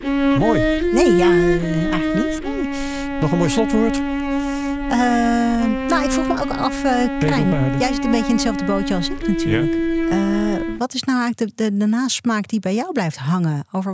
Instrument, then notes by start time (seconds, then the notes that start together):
viola
0.03 C#4
0.40 D#4
0.80 F4
1.61 D#4
2.43 C#4
5.58 C4
6.40 C#4
9.21 E4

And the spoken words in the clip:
Mooi. Nee, ja, eh, eigenlijk niet. Nee. Nog een mooi slotwoord? Eh, nou, ik vroeg me ook af, eh Krijn, jij zit een beetje in hetzelfde bootje als ik natuurlijk. Eh, wat is nou eigenlijk de, de, de nasmaak die bij jou blijft hangen over